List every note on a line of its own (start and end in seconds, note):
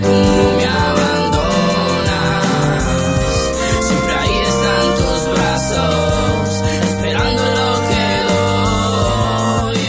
0.00 0.72 G3
0.00 0.71 B3
0.00 0.68 D4
0.00 0.71 G4
0.68 1.42 F#3
0.68 1.42 D4
0.68 1.39 A4
0.68 2.84 D5
1.39 1.78 G3
1.39 3.56 G4
1.39 2.82 B4
1.80 2.13 F3
2.13 2.49 E3
2.50 2.86 D3
2.83 3.22 C4
2.83 4.26 C5
2.83 3.55 D#5
3.22 3.56 A#3
3.56 4.27 A3
3.56 4.99 F4
3.56 4.28 F5
4.28 5.00 A#3
4.28 8.93 A#4
4.28 4.99 D5
4.99 7.14 D#3
4.99 7.13 D#4
4.99 7.13 G5
7.15 9.61 A#3
7.15 8.92 D4
7.15 8.91 F5
8.91 9.61 F4
8.91 9.61 D5
8.91 9.61 A#5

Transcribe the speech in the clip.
tú no me abandonas. Siempre ahí están tus brazos, esperando lo que doy.